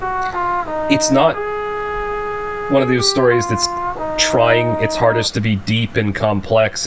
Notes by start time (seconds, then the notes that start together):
0.01 F#4
0.33 F4
0.66 D#4
1.33 G#4
2.97 G4
3.29 F4
3.98 D#4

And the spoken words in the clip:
it's not one of those stories that's trying its hardest to be deep and complex.